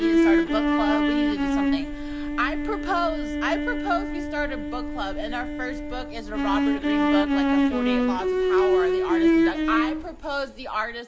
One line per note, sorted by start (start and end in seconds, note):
0.00 0.45 E4
0.48 1.36 D4
1.36 1.81 C#4
1.81 6.34 D4
6.34 6.79 C#4
6.83 7.26 D4
7.26 7.71 C#4
7.71 8.17 B3
8.19 9.08 F#4
9.08 9.54 E4
9.54 9.99 D#4